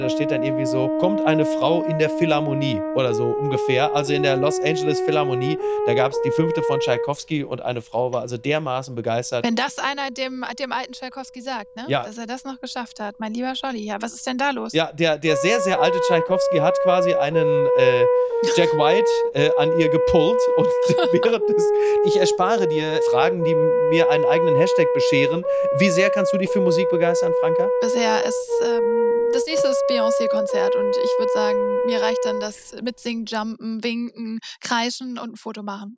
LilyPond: \new Staff \with { instrumentName = "horn" } { \time 4/4 \tempo 4 = 59 dis'2. gis'4 | fis'4. gis'8 ais'4 b'4~ | b'1~ | b'2. cis''8 b'8 |
cis''4 b'4 ais'4 b'4~ | b'4 gis'4 ais'4 b'4~ | b'4 cis''4 b'2 | ais'4 cis''4 b'2 | }